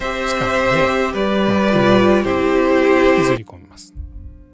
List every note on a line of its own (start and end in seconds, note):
0.00 1.13 C4
0.00 1.70 G4
0.00 1.12 C5
0.00 1.13 E5
1.12 2.24 G3
1.12 2.23 B4
1.12 2.24 D5
1.70 2.25 F4
2.23 3.37 C4
2.23 3.37 E4
2.23 3.36 G4
2.23 3.37 C5